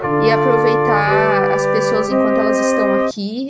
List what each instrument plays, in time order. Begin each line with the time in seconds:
0.00 tuba D3, trombone F4, horn A4, trumpet D5
1.05 tuba G3, trombone G4, horn B4
2.08 tuba C4, horn C5, trumpet D#5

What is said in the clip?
e aproveitar as pessoas enquanto elas estão aqui.